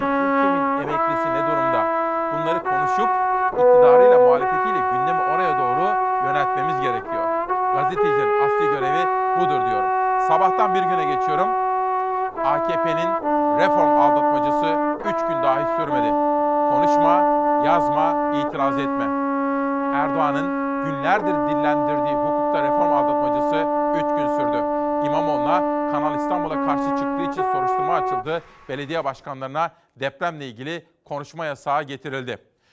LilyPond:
\new Staff \with { instrumentName = "trombone" } { \time 4/4 \tempo 4 = 68 cis'4 e'2 fis'4 | b4 fis'2. | e'8 fis'8 gis'4 fis'2~ | fis'2 e'4 d'4~ |
d'4 e'4 d'2~ | d'4 cis'2. | d'1~ | d'2 cis'4 fis'4 | }